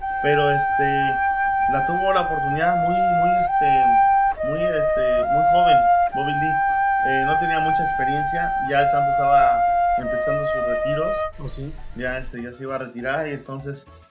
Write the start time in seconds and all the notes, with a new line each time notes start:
0.00 G5
2.60 F5
3.47 G5
4.36 D#5
5.22 F5
6.11 G5
8.72 F5
10.01 D#5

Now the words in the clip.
Pero este la tuvo la oportunidad muy, muy, este, muy, este, muy joven, Bobby Lee. Eh, no tenía mucha experiencia, ya el Santo estaba empezando sus retiros, ¿O sí? ya, este, ya se iba a retirar y entonces